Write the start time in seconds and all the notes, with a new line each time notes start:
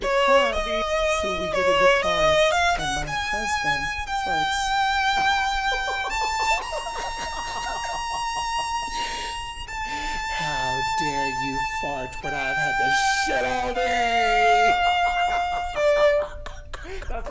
0.02 C#5
0.52 D#5
1.53 C#5
2.02 D#5
2.51 F5
2.78 F#5
3.07 G#5
4.06 G5
6.09 A5
6.61 A#5
9.67 A5
12.23 G5
13.74 F5
15.75 D5